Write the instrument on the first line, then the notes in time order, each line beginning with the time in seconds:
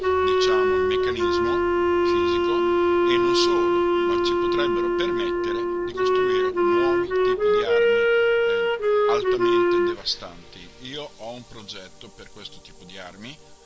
clarinet
0.00 F#4
1.16 F4
5.94 F#4
6.52 F4
7.07 F#4
7.36 G#4
7.65 A#4
8.79 G#4
9.22 F#4
9.37 F4